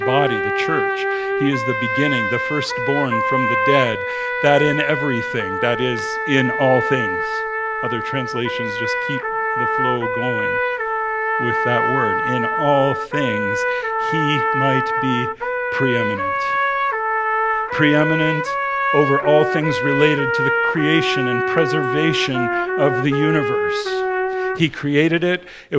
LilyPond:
\new Staff \with { instrumentName = "trumpet" } { \time 4/4 \tempo 4 = 78 g'2 c''4. b'8 | c''4 b'2 a'4~ | a'2. b'4 | a'4 b'4 a'2~ |
a'4 b'4 a'2 | b'4 cis''4 a'4 b'4 | cis''4 fis'8 b'8. ais'8. fis'4~ | fis'4 f'8 fis'8 gis'4 fis'4 | }